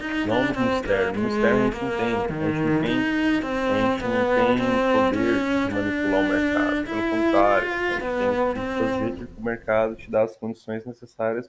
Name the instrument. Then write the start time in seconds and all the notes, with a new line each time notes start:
cello
0.00 D#4
0.30 D4
0.54 C4
0.85 A#3
1.15 G#3
1.72 A#3
2.29 D#3
2.86 D#4
3.42 C4
4.00 B3
4.57 C4
5.14 C#4
5.71 D4
6.86 E4
7.43 F4
8.00 B3
8.56 C4